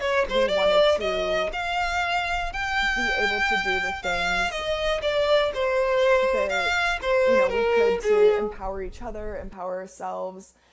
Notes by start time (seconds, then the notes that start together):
0.00 C#5
0.29 C5
0.48 D5
1.00 D#5
1.52 F5
2.52 G5
4.02 F5
4.51 D#5
5.02 D5
5.54 C5
6.49 F5
7.02 C5
7.49 A#4
8.03 G#4